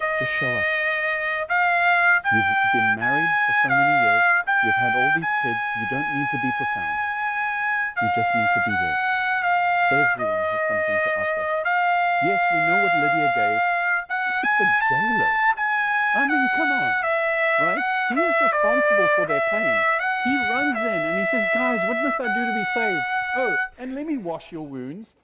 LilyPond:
\new Staff \with { instrumentName = "trumpet" } { \time 4/4 \tempo 4 = 81 dis''2 f''4 g''4 | gis''4 f''4 g''4 gis''4~ | gis''2~ gis''8. f''4 fis''16~ | fis''8. f''4 dis''2 f''16~ |
f''2. fis''8 gis''8 | a''4 gis''4 fis''4 e''4 | fis''8 e''8 d''4 e''4 fis''4 | e''2 fis''2 | }